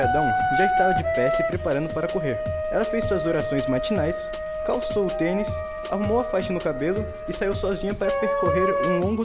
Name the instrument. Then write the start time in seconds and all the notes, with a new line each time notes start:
flute
0.00 F#5
1.02 E5
1.50 D#5
8.00 C#5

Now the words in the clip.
Adão já estava de pé se preparando para correr. Ela fez suas orações matinais, calçou o tênis arrumou a faixa no cabelo e saiu sozinha para percorrer um longo